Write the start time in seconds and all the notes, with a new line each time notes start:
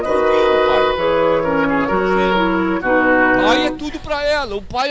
0.00 D#3 B4 D#5
0.06 F#4
0.96 E3 G#4 C#5
1.43 C#4 A#4
1.69 G#4
1.87 F#3 F#4 A#4
2.35 E4
2.81 B2 D#4 F#4 B4